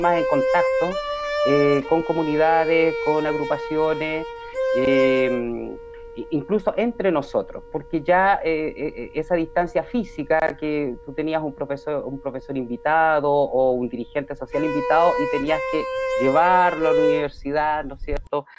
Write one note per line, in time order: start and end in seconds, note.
0.00 0.91 C5
0.91 1.82 D5
1.83 4.53 A#4
4.53 5.43 C5
5.43 14.52 A#4
14.53 15.44 B4
15.47 16.79 C5
16.79 17.24 B4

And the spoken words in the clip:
más en contacto eh, con comunidades, con agrupaciones, incluso entre nosotros, porque ya esa distancia física que tú tenías un profesor, un profesor invitado o un dirigente social invitado y tenías que llevarlo a la universidad, ¿no es cierto?